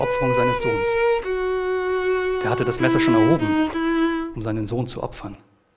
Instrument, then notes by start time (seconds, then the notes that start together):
violin
0.00 B4
0.60 A#4
1.23 F#4
2.79 E4
3.39 D#4
3.73 E4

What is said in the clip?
Opferung seines Sohns. Der hatte das Messer schon erhoben, um seinen Sohn zu opfern.